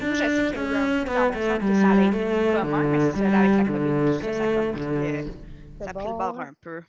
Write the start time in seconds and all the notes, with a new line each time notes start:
0.00 D4
0.55 C#4
1.06 B3
1.34 A3
1.60 G3
2.12 A3
2.62 D3
3.14 G3
3.68 D3
4.22 A3
4.74 D3